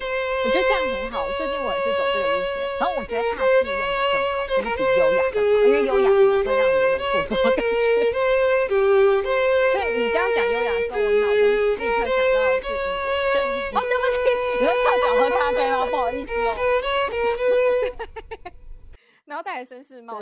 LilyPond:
\new Staff \with { instrumentName = "violin" } { \time 4/4 \tempo 4 = 107 c''2 cis''2~ | cis''4. ais'8 c''8 cis''4. | c''16 ais'16 c''4 gis'4 g'4 c''8~ | c''8 cis''8 c''8 ais'4 c''4 g'8~ |
g'8 c''4 ais'2 gis'8~ | gis'4 ais'8 c''4 cis''4.~ | cis''8 b'2.~ b'8~ | b'4 ais'8 b'8 cis''8 ais'8 b'4 | }